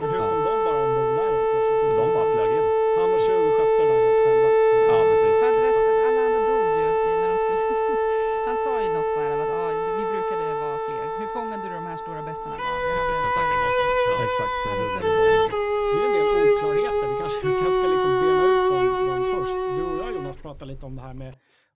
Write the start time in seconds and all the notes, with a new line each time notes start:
0.00 A4
12.58 B4
15.01 A4
15.50 G#4
17.41 F#4